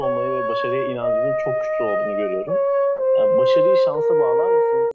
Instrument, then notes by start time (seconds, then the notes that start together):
horn
0.00 C#5
1.00 D#5
2.47 C#5
2.97 C5
3.93 A#4